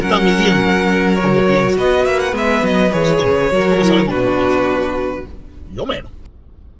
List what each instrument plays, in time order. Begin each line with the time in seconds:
0.00 cello F#3, viola C#4, violin A#4 F#5
1.15 viola F#4, violin C#5
1.77 cello B3, violin B4 D#5
2.05 cello A#3, violin E5
2.19 violin F#5
2.32 cello G#3, viola B3, violin E5
2.63 cello F#3, violin D#5
2.92 cello E3, viola G#4, violin C#5
3.23 cello C#3
3.51 cello F#3, viola F#4, violin A#4
3.82 viola E4
4.07 cello B2, viola D4, violin F#4 B4